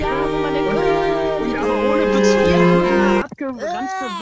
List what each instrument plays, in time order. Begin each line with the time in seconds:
0.00 cello D#3, viola D#4, violin G4 A#4
1.59 cello G#3, violin G#4 C5
2.02 cello G3
2.43 cello F3, viola F4
2.84 cello G3, violin A#4